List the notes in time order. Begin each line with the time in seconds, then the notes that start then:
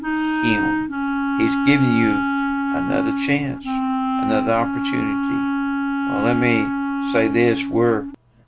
0.00 D#4
0.88 C#4
3.62 C4
4.53 C#4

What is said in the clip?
Him. He's giving you another chance, another opportunity. Well, let me say this we're